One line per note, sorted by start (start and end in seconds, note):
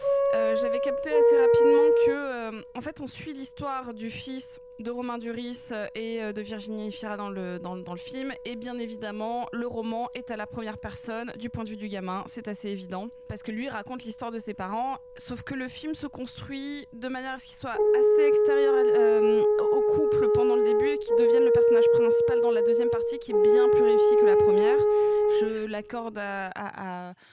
0.00 1.11 C#5
1.11 2.18 A#4
2.18 17.74 B4
17.75 21.07 G#4
21.07 23.29 A#4
23.29 25.51 G#4